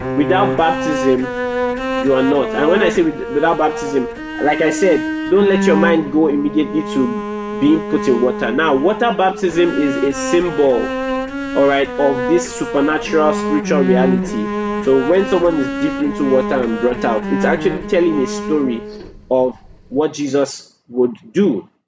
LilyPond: \new Staff \with { instrumentName = "cello" } { \time 4/4 \tempo 4 = 101 c4 c'4 b4 c'8 ais8 | a4 ais2 dis'4~ | dis'4 g4 gis2~ | gis1 |
cis'4 c'8 ais8 c'4 cis'4 | b4 ais4 gis4 fis4 | gis4 ais8 c'8 cis'4 gis4 | ais8 gis8 g8 dis8 gis2 | }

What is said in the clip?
Without baptism, you are not. And when I say without baptism, like I said, don't let your mind go immediately to being put in water. Now, water baptism is a symbol, all right, of this supernatural spiritual reality. So when someone is dipped into water and brought out, it's actually telling a story of what Jesus would do,